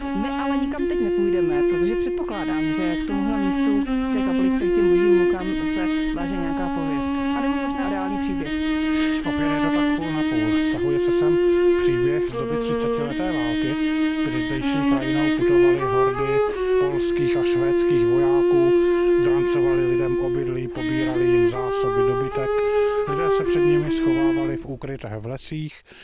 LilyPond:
\new Staff \with { instrumentName = "viola" } { \time 4/4 \tempo 4 = 78 cis'4 f'2 dis'4 | cis'4 c'4 f'4 dis'4 | cis'2. dis'4 | d'4 dis'4 f'2 |
ais4 dis'2 cis'8 dis'8 | f'8 g'8 gis'8 fis'8 f'2~ | f'2. dis'8 f'8 | g'4 gis'4 g'8 f'8 e'4 | }